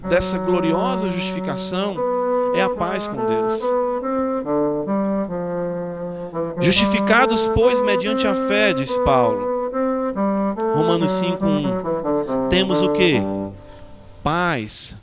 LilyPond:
\new Staff \with { instrumentName = "bassoon" } { \time 4/4 \tempo 4 = 142 fis1~ | fis8 b2 gis4 a8~ | a8 b4 c'4 d4 g8~ | g8 f2~ f8 e8 f8 |
g4 a4 b4 c'4~ | c'4 b2 c'4 | g4 a4 fis4 g8 fis8 | e8 d8 c4 d4 g,4 | }